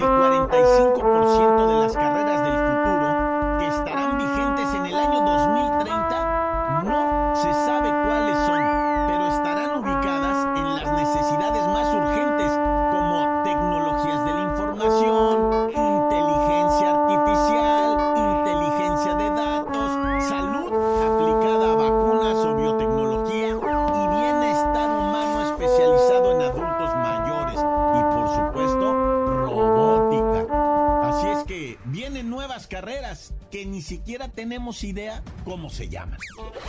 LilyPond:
\new Staff \with { instrumentName = "trombone" } { \time 4/4 \tempo 4 = 61 c'8 b8 a4 d'2 | cis'4 d'4 e'4 d'4~ | d'2 cis'4 d'4~ | d'2. a4 |
d'1 | cis'4 a2. | d'2 b4 e'4 | d'4 c'4 a4 d'4 | }